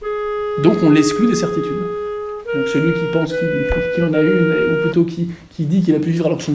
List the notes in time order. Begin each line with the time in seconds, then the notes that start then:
0.01 G#4
2.45 A#4
3.28 B4
4.11 A#4